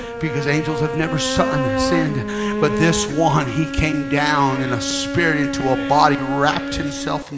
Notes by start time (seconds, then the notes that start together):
0.00 A#3
1.04 C4
2.06 G#3
3.11 C#4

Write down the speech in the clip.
because angels have never sinned. But this one, he came down in a spirit into a body, wrapped himself in